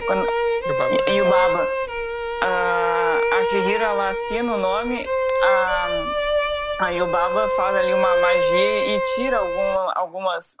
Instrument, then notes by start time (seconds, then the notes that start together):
violin
0.00 A#4
0.61 C5
1.87 A#4
5.04 C5
5.67 D5
6.92 C5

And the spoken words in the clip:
Quando, Yubaba. Yubaba. Uh, a Shihiro, ela assina o nome, a, a Yubaba faz ali uma magia e tira alguma, algumas.